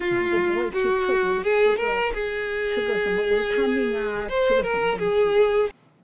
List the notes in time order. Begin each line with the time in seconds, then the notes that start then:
0.00 F4
0.73 F#4
1.43 G#4
1.77 A#4
2.14 G#4
4.29 C5
4.62 A#4
4.98 G#4